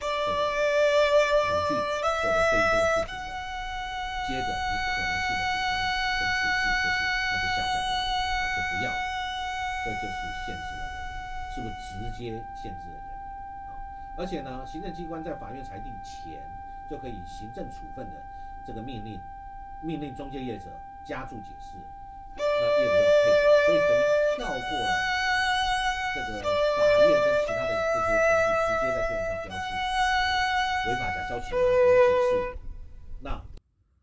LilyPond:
\new Staff \with { instrumentName = "violin" } { \time 4/4 \tempo 4 = 59 d''2 e''4 fis''4~ | fis''1~ | fis''1 | g''1~ |
g''1~ | g''2 d''2 | fis''2 d''4 e''4~ | e''4 fis''2 b'4 | }